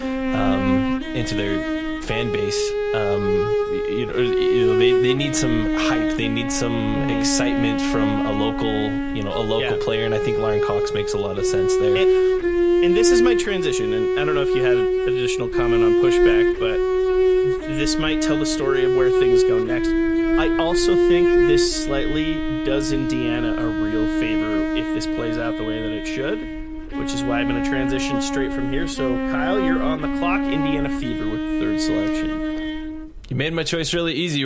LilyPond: \new Staff \with { instrumentName = "viola" } { \time 4/4 \tempo 4 = 58 c'4 dis'4 gis'2 | fis'4 dis'4 cis'2~ | cis'4 gis'2 fis'4 | f'4 fis'2 f'4 |
fis'4 dis'4 fis'4 e'4 | f'4 dis'2.~ | dis'2 cis'2 | c'4 cis'4 dis'2 | }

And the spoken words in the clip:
um, into their fan base. Um, you know, you know they, they need some hype. They need some excitement from a local you know a local Yeah. player, and I think Lauren Cox makes a lot of sense there. And, and this is my transition, and I don't know if you had additional comment on pushback, but this might tell the story of where things go next. I also think this slightly does Indiana a real favor if this plays out the way that it should, which is why I'm going to transition straight from here. So, Kyle, you're on the clock. Indiana Fever with third selection. You made my choice really easy.